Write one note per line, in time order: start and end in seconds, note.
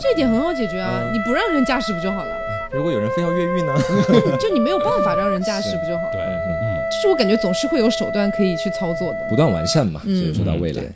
0.01 2.70 E5
2.71 4.49 C5
4.49 5.38 D5
5.40 9.85 E5